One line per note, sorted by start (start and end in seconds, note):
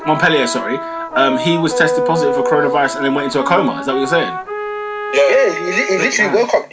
0.00 1.11 E4
1.11 1.67 D#4
1.69 2.79 B3
2.79 3.35 E4
3.35 3.89 C#4
3.89 4.45 F#4
4.46 6.14 G#4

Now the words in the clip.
Montpellier, sorry. Um, he was tested positive for coronavirus and then went into a coma. Is that what you're saying? Yeah. Yeah, he, li- he literally woke up.